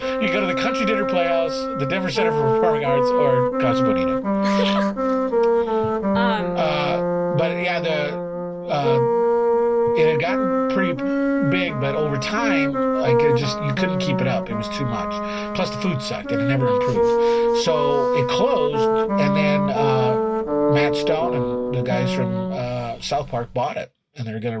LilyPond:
\new Staff \with { instrumentName = "bassoon" } { \time 4/4 \tempo 4 = 85 c'2. a4 | b4 c'4 g4 c'8 ais8 | a8 g8 f2.~ | f8 ais2 c'4 cis'8~ |
cis'8 gis4 cis'8 c'8 ais8 gis8 fis8~ | fis8 gis2~ gis8 cis'8 b8 | ais4 b4. a8 g4 | a4 d4 b,4 fis4 | }